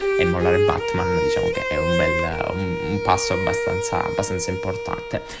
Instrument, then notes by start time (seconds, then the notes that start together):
violin
0.00 G4
0.39 G#4
0.78 A#4
1.53 C5
2.31 A#4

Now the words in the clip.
e mollare Batman, diciamo che è un bel un, un passo abbastanza, abbastanza, importante.